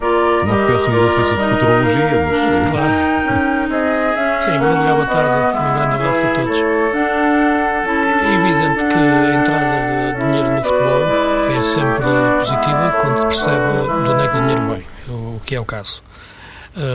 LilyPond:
<<
  \new Staff \with { instrumentName = "flute" } { \time 4/4 \tempo 4 = 130 d''4 dis''4 d''4 dis''4 | f''2 g''2 | dis''4 e''4 fis''4 dis''4 | e''2 cis''4 fis''4~ |
fis''4 a''2 fis''4~ | fis''2 e''4 d''4~ | d''4 cis''4 d''4 e''8 d''8 | cis''4 b'2 a'4 | }
  \new Staff \with { instrumentName = "oboe" } { \time 4/4 ais'1~ | ais'1 | gis'2 fis'2 | e'4 gis'4 a'2~ |
a'1~ | a'2. b'4~ | b'4 a'8 g'8 fis'4 e'4~ | e'4 fis'4 e'2 | }
  \new Staff \with { instrumentName = "clarinet" } { \time 4/4 f'4 g'4 f'4 dis'4~ | dis'4 d'4 dis'2~ | dis'4 cis'2 b4~ | b4 e'2 d'4~ |
d'4 e'8 d'16 e'4~ e'16 d'4~ | d'2 e'4 fis'4 | e'2 d'4 b4 | a4. gis16 fis16 gis4 cis'4 | }
  \new Staff \with { instrumentName = "bassoon" } { \time 4/4 ais4 g8 gis8 ais8 gis8 g8 dis8 | ais2 dis'4 cis'4 | c'4 cis'4 ais4 b4 | gis4 e4 a4 d'4~ |
d'4 cis'2 d'4~ | d'2 cis'4 b4 | gis4 a4 b4 gis4 | a4 d4 e4 a,4 | }
>>